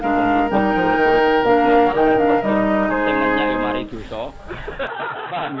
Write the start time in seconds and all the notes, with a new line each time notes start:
0.00 G#3 D4 A#4 F5
0.49 G3 D#4 G5
0.75 F3
0.96 D#3
1.43 A#3 D4 F5
1.93 D#3 D#4 G5
2.16 D4 F5
2.42 G3 D#4 D#5
2.88 G#3 G#4 C5